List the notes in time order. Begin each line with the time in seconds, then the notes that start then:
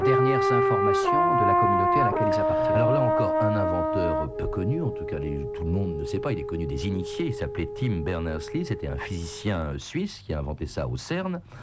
0.00 G4
1.05 F4
2.13 D#4
4.27 G#4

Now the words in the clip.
dernières informations de la communauté à laquelle ils appartiennent. Alors là encore, un inventeur peu connu, en tout cas tout le monde ne sait pas, il est connu des initiés, il s'appelait Tim Berners-Lee, c'était un physicien suisse qui a inventé ça au CERN,